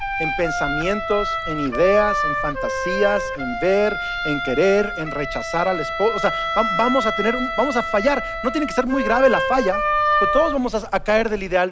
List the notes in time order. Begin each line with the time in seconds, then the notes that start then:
0.00 G5
0.42 F5
0.84 E5
1.71 D5
2.54 C5
3.38 F5
5.04 E5
8.88 C5
9.71 D5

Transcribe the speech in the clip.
En pensamientos, en ideas, en fantasías, en ver, en querer, en rechazar al esposo. O sea, vamos a tener, vamos a fallar. No tiene que ser muy grave la falla, pues todos vamos a caer del ideal